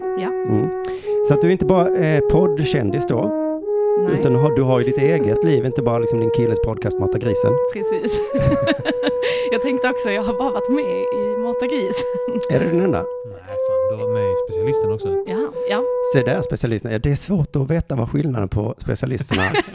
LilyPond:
\new Staff \with { instrumentName = "horn" } { \time 4/4 \tempo 4 = 116 fis'2 gis'4 fis'4 | gis'4 fis'8 f'8 dis'4 gis'4 | ais'4 gis'2 ais'4~ | ais'4 fis'4 b'4 a'8 gis'8 |
cis''4 b'2.~ | b'1~ | b'2 c''4 b'4 | a'4 g'8 a'8 b'2 | }